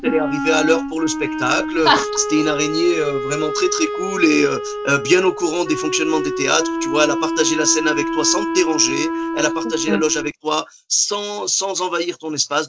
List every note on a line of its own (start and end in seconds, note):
0.00 0.93 C#4
0.93 1.87 D#4
1.87 5.62 G#4
5.62 6.55 F#4
6.55 10.30 E4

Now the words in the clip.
Elle est arrivée à l'heure pour le spectacle. C'était une araignée euh, vraiment très, très cool et euh, euh, bien au courant des fonctionnements des théâtres. Tu vois, elle a partagé la scène avec toi sans te déranger. Elle a partagé la loge avec toi sans, sans envahir ton espace.